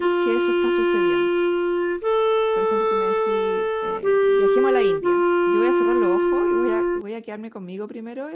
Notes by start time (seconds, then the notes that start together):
0.00 F4
2.01 A4
4.02 G4
5.01 F4